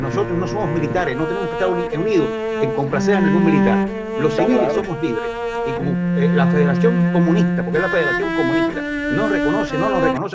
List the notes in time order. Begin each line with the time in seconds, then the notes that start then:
0.00 A#2
1.00 A#3
1.90 A3
2.93 G3
3.87 A3
4.85 A#3
5.81 F3
7.75 F4
8.21 E4
8.73 D4
9.68 C4